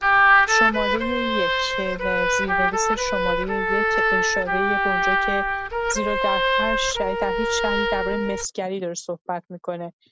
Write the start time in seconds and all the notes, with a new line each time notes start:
0.01 G4
0.47 A4
0.73 B4
0.99 C5
1.99 B4
2.47 G4
2.72 A4
2.96 B4
3.48 A4
4.46 G4
5.71 A#4
5.95 C5
6.94 A#4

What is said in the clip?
شماره یک زیرنویس شماره یک اشاره به اونجا که زیرا در هر شهری در هیچ شهری درباره مسگری داره صحبت می‌کنه